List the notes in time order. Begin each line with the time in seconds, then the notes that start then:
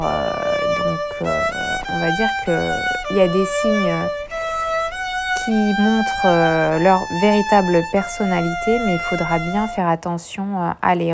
0.01 D5
1.24 E5
1.52 F#5
1.84 G5
2.46 F#5
3.04 D5
4.30 E5
4.91 F#5
5.50 G5
6.71 A5
7.96 F5